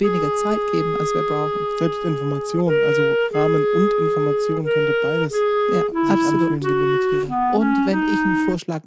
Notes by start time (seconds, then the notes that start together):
0.02 G#4
2.66 A#4
3.30 G#4
4.63 A#4
5.30 G#4
5.91 E4
6.61 F#4
7.26 B3
7.57 C#4
7.89 D#4